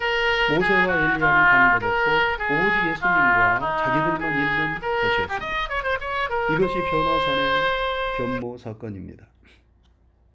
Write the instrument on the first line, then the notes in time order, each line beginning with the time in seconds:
oboe
0.00 A#4
0.59 G#4
0.88 F#4
1.20 F4
1.80 A#4
2.38 G#4
3.01 F4
3.60 D#4
4.19 G#4
4.82 A#4
5.28 G4
5.40 D#5
5.69 C#5
5.83 C5
6.00 C#5
6.29 A#4
6.61 C5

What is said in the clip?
모세와 엘리야는 간 곳 없고 오직 예수님과 자기들만 있는 것이었습니다. 이것이 변화산의 변모 사건입니다.